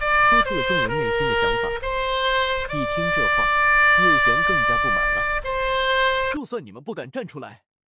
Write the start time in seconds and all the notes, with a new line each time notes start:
0.00 D5
0.45 C5
0.88 A#4
1.82 C5
2.68 D5
5.44 C5